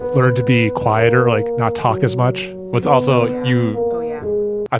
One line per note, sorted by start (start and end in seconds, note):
0.00 0.93 B3
0.94 1.86 A#3
1.86 2.80 F#3
2.82 3.74 B3
3.74 4.21 A#3
4.21 4.66 G#3